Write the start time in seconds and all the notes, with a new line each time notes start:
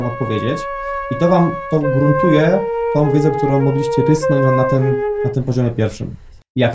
0.00 C#5
1.82 C5
2.40 A#4
3.01 G#4
3.59 A#4
4.21 C5
4.78 G#4